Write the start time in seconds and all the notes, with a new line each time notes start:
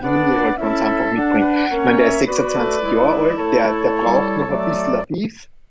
0.00 B3 D4 D5 F#5
0.56 C#4 E4 A4 E5
1.14 D4 F#5
1.40 B4
1.70 A#3 C#4 C#5
1.97 E5
2.23 B3 F#4 B4 D5
2.54 A3
2.80 G#3 E4
3.36 A3 A4 C#5
4.04 G3
4.47 F#3 A3 D5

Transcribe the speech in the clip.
Linie halt ganz einfach mitbringt. Ich meine, der ist 26 Jahre alt, der, der braucht noch ein bisschen ein Beef.